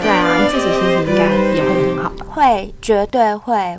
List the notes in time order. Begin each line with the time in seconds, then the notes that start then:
0.00 B3 D4 D5 G5
0.24 F5
0.51 C4 G4 D#5
0.79 C5
1.04 G3 F4 B4 D5
1.29 D#4 C5
1.55 C3 G4